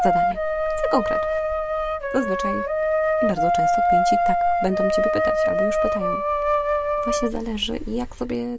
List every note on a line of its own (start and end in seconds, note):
0.00 0.33 F5
0.34 2.00 D#5
2.01 2.66 C#5
2.66 3.33 D#5
3.35 4.67 F5
4.67 5.99 D#5
5.99 7.32 D5